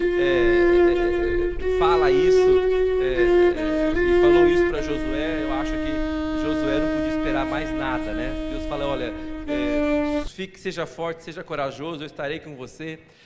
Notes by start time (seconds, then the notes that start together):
0.00 F4
1.60 F#4
3.15 F4
3.55 D#4
3.94 F4
4.75 D#4
9.46 D4